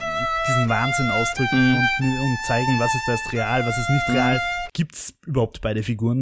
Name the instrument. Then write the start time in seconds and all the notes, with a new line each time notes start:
violin
0.00 E5
0.68 F5
1.35 G5
2.01 A5
3.35 F5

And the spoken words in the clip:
diesen Wahnsinn ausdrücken mhm. und, und zeigen, was ist da ist real, was ist nicht mhm. real. Gibt's überhaupt beide Figuren?